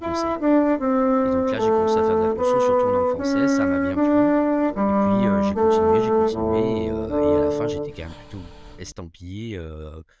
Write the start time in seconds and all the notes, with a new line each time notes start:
0.00 E4
0.39 D4
0.79 C4
1.56 A3
2.36 B3
3.17 C#4
3.94 D4
4.75 G3
5.54 A3
6.31 A2
7.08 D3